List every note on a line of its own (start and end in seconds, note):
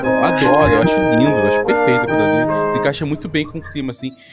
0.00 0.41 C4
0.00 0.43 D#4
0.00 0.41 C5
0.00 0.80 G#5
0.41 0.82 D4
0.41 0.83 F4
0.41 1.24 A#4
0.80 1.65 D#4
0.80 1.24 D#4
0.80 1.21 G5
1.23 1.63 G#3
1.23 1.67 C5
1.23 1.64 G#5
1.63 2.05 A#3
1.63 2.08 D4
1.63 2.45 A#4
1.63 2.06 F5
2.06 2.48 D#3
2.06 2.92 D#4
2.06 2.48 G5
2.45 2.89 G#3
2.45 2.87 G#4
2.45 2.89 C5